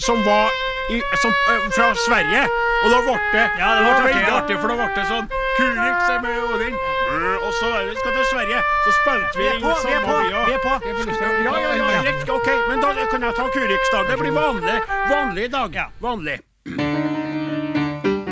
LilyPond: \new Staff \with { instrumentName = "oboe" } { \time 4/4 \tempo 4 = 125 c''2 cis''4. c''8 | ais'8 gis'8 ais'4. gis'4 g'8~ | g'8 f'16 dis'16 d'4 g'4 c''4 | f'4 ais'4 c''4 ais'4~ |
ais'8 c''4 d''2 c''8 | ais'16 c''8. a'8 d''8 c''8 ais'8 a'4 | c''4. ais'4 a'16 g'16 a'8 ais'8 | c''4. ais'4 a'8 g'4 | }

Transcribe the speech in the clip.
som var i, som, eh, fra Sverige. Og da ble det Ja, det var artig, veldig ja. artig, for da ble det sånn Kurix er med Odin. ja. Og så vi skal til Sverige. Så spilte vi Vi inn samme via. vi er på. vi er på. Ja, ja, ja, greit. Ok, men da kan jeg ta Kurix, da. Det blir vanlig, vanlig i dag. Ja. Vanlig.